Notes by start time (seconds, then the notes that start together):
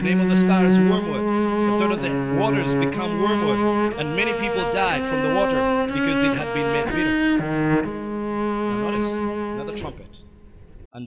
0.00 F#3
0.98 G#3
1.96 C#3
2.93 G#3
3.91 A#3
4.90 C4
5.88 C#4
6.37 A#3
6.90 D#4
7.39 D#3
7.84 G#3